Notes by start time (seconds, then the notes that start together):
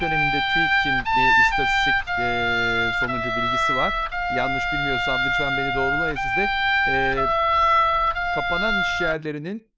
0.00 G5
1.04 A5
1.51 G5
2.06 F5
3.07 E5
4.10 F5
6.15 G5
7.16 E5
8.14 F5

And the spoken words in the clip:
döneminde TÜİK'in bir istatistik e, sonucu bilgisi var. Yanlış bilmiyorsam lütfen beni doğrulayın siz de. E, kapanan iş yerlerinin